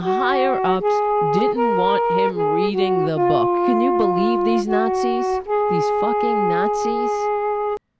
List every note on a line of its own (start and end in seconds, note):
0.00 0.78 F#4
0.79 1.54 G#4
1.54 2.32 A#4
2.33 2.70 G#4
2.70 3.09 F#4
3.11 4.63 F4
4.63 5.41 F#4
5.45 7.77 G#4